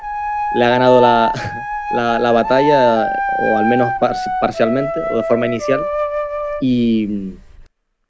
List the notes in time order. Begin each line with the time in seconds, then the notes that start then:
0.00 G#5
0.69 A5
1.37 G#5
2.42 A5
2.95 G5
3.98 F#5
4.53 E5
5.59 D5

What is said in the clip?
le ha ganado la, la, batalla, o al menos parcialmente, o de forma inicial. Y,